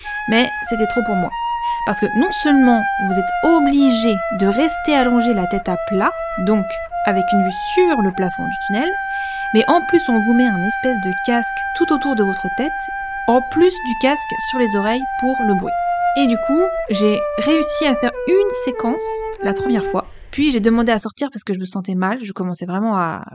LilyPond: \new Staff \with { instrumentName = "flute" } { \time 4/4 \tempo 4 = 96 gis''4 f''4 ais''4 gis''4 | g''4 f''4 e''4 f''4~ | f''4 e''2 f''4 | gis''4 g''2.~ |
g''1~ | g''2 a''2 | g''4 f''4 e''4 d''4~ | d''4 b'4 a'4 g'4 | }